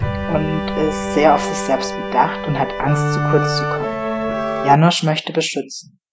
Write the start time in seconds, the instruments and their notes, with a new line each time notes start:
0.00 double bass G3, cello G4, flute B4, clarinet D5
2.84 double bass D3, cello A4, flute D5, clarinet F#5
3.80 double bass A3, flute C#5, clarinet E5
4.32 cello G4